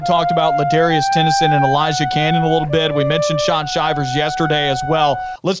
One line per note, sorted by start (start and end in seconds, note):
0.00 0.88 F5
0.88 1.76 G5
1.76 2.65 F#5
2.68 3.57 D5
3.58 5.36 F#5